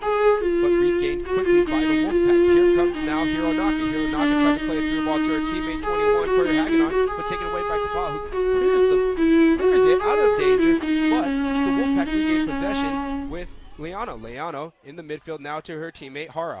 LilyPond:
\new Staff \with { instrumentName = "viola" } { \time 4/4 \tempo 4 = 144 gis'4 f'2 fis'8 f'8 | dis'4 f'2 dis'4~ | dis'2 d'4 dis'4~ | dis'2 gis'4 fis'8 dis'8 |
e'8 fis'8 gis'2. | fis'2 e'4 fis'4 | gis'4 fis'8 e'8 dis'4 cis'4~ | cis'4 dis'4 cis'2 | }